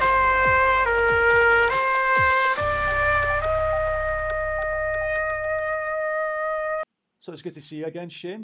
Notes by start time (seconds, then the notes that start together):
0.00 C5
0.85 A#4
1.69 C5
2.56 D5
3.41 D#5